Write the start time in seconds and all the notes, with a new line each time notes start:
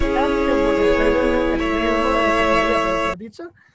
0.00 C#4 E4 G#4 C#5
0.82 B3
1.58 A3 C#5 E5